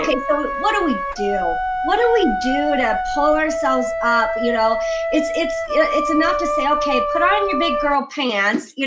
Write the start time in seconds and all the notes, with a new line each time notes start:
0.00 C#5
1.15 F#5
3.45 E5
5.68 D5